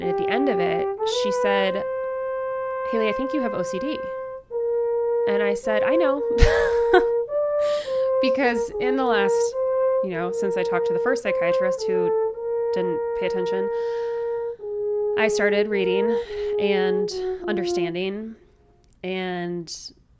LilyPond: \new Staff \with { instrumentName = "horn" } { \time 4/4 \tempo 4 = 107 g'4.~ g'16 a'16 b'4 c''4~ | c''1 | ais'2 c''4 ais'4~ | ais'4 d''4 c''4 ais'8 gis'8 |
ais'4 c''4 ais'2 | c''4 a'4 ais'2~ | ais'2 gis'2 | ais'4 gis'4. fis'8 f'4 | }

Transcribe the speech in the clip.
And at the end of it, she said, Haley, I think you have OCD. And I said, I know. because in the last, you know, since I talked to the first psychiatrist who didn't pay attention, I started reading and understanding and